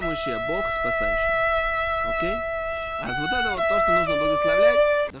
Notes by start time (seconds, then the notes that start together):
0.00 E5
3.06 F#5
3.57 E5
4.06 D5